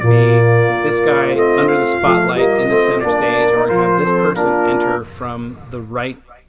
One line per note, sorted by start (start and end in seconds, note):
0.00 0.67 A#2
0.00 1.35 A#3
0.00 3.36 F4
0.00 1.33 D5
0.67 1.33 A#3
1.33 1.99 A3
1.33 2.02 C4
1.33 1.68 D#5
1.68 2.34 F5
2.02 2.34 F3
2.02 2.35 A3
2.34 2.68 G3
2.34 2.69 A#3
2.34 3.00 D#5
2.68 3.02 A3
2.68 3.02 C4
3.00 3.69 A#3
3.00 3.53 D4
3.00 3.66 D5
3.37 4.03 A#4
3.54 3.68 D#4
3.68 4.34 F3
3.68 4.01 F4
3.68 4.35 C5
4.02 4.34 C4
4.02 4.36 A4
4.34 5.01 A#3
4.34 5.01 D4
4.34 5.03 F4
4.34 5.02 A#4